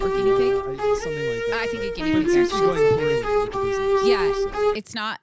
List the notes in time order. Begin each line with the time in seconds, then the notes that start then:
0.00 G4
0.78 G#4
1.00 A#4
1.99 D#4
2.25 F4
2.50 G4
2.75 A4
2.99 A#4
3.22 G#4
3.52 G4
4.53 G#4